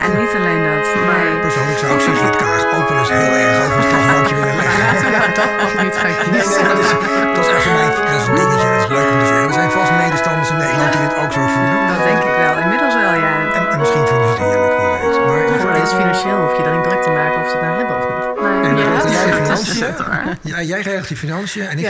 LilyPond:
<<
  \new Staff \with { instrumentName = "trumpet" } { \time 4/4 \tempo 4 = 98 dis''2. e''8 fis''8 | gis''4 fis''4 e''4 dis''4~ | dis''2~ dis''8 cis''4 e''8~ | e''8 fis''4 cis''8 dis''8 e''4 fis''8~ |
fis''8 gis''2 a''4 gis''8 | fis''8 gis''4 e''4 fis''4.~ | fis''2~ fis''8 dis''4.~ | dis''2 cis''4 b'4 | }
  \new Staff \with { instrumentName = "trumpet" } { \time 4/4 c''2. cis''4 | b'8 cis''8 dis''4 cis''4 c''4~ | c''2~ c''8 gis'4 cis''8~ | cis''2 c''8 cis''4 b'8~ |
b'2~ b'8 cis''4 dis''8~ | dis''8 b'2 cis''4 b'8~ | b'8 cis''8 b'8 ais'4 b'4.~ | b'2 gis'2 | }
  \new Staff \with { instrumentName = "trombone" } { \time 4/4 gis'1~ | gis'1~ | gis'2~ gis'8 e'4 gis'8~ | gis'8 fis'8 gis'8 a'4 gis'4 fis'8~ |
fis'8 e'2. fis'8~ | fis'8 e'2. dis'8~ | dis'8 cis'4 fis'2~ fis'8~ | fis'2 e'4 dis'4 | }
  \new Staff \with { instrumentName = "bassoon" } { \time 4/4 gis2. cis'8 dis'8 | e'4 c'4 cis'4 gis4~ | gis2~ gis8 cis4 cis'8 | b8 a8 gis8 fis4 cis'4 dis'8~ |
dis'8 e'4 dis'4 cis'4 b8~ | b8 e'4 gis4 ais4 b8~ | b8 ais4 gis8 fis8 b4.~ | b2 cis'4 gis4 | }
>>